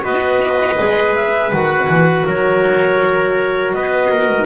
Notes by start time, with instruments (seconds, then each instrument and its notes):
0.00 double bass B3, clarinet F#4 D#5, trumpet B4
0.78 double bass G#3, clarinet G#4
1.15 clarinet E5
1.51 double bass D#3, clarinet F#4 F#5
1.87 double bass E3
2.26 double bass F#3, trumpet A#4, clarinet C#5
3.73 double bass B3, trumpet B4, clarinet D#5
4.10 trumpet A#4